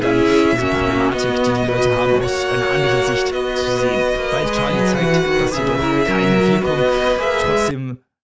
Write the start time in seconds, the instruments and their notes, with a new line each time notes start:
0.00 cello C#4, viola E4, violin G#4 E5
0.57 cello A#3, viola C#4, violin F#4
1.12 cello B3, viola B3, violin D#5
1.67 cello B2, viola F#4, violin B4
2.20 cello A#3, violin C#5 F#5
3.32 cello B3, violin B4 D#5
4.15 cello A#3
4.42 cello G#3, viola G#4
4.71 cello F#3
4.94 cello E3, viola F#4, violin F#5
5.26 cello D#3
5.51 cello C#3, viola G#4, violin E5
5.80 viola E4, violin A#4
5.95 violin G#4
6.06 cello F#3, viola C#4, violin A#4
6.38 viola F#4
6.60 cello B3, violin B4 D#5
7.17 cello A#3, viola G#4, violin E5
7.45 cello G#3